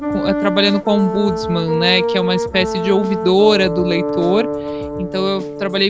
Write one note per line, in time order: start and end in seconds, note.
0.00 0.83 D4
0.84 1.65 A3
1.65 2.48 A#3
2.52 3.34 A3
3.34 5.84 D3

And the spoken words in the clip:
com eh, trabalhando com a ombudsman, né? Que é uma espécie de ouvidora do leitor. Então eu trabalhei